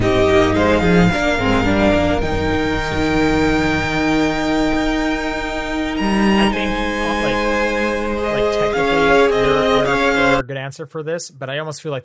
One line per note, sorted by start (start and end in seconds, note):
0.00 0.27 C4
0.00 1.11 D#4
0.00 0.55 G4
0.00 0.54 D#5
0.30 0.55 A#3
0.54 0.82 G#3
0.54 0.81 C5
0.54 2.20 F5
0.81 1.10 F3
0.81 1.08 G#4
1.12 1.39 A#3
1.12 1.38 D4
1.12 6.51 A#4
1.38 1.65 G#3
1.38 1.65 C4
1.65 1.92 G3
1.65 2.20 D4
1.94 2.22 A#3
2.20 4.72 D#3
2.20 8.17 D#4
2.20 5.95 G5
4.74 5.99 D#4
5.96 6.51 G3
5.96 6.52 A#5
6.51 8.73 G#3
6.51 8.74 C5
6.51 8.19 G#5
8.17 10.39 G#4
8.23 8.72 D#5
8.72 9.29 C#4
8.72 9.31 C#5
8.72 9.28 F5
9.29 9.84 C4
9.29 9.86 D#5
9.29 9.85 D#5
9.85 10.41 C#4
9.85 10.13 C#5
9.85 10.41 F5
10.15 10.41 C5